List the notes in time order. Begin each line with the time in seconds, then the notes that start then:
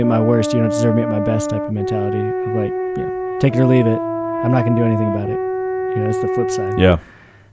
0.01 D4
1.75 F#4
3.48 E4
5.22 F#4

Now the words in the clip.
at my worst, you don't deserve me at my best. Type of mentality of like, you know, take it or leave it. I'm not going to do anything about it. You know, it's the flip side. Yeah.